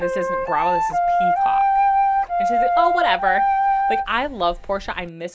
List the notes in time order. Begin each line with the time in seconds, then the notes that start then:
0.00 C5
0.46 A5
0.91 F5
1.35 G5
2.28 F5
3.17 G5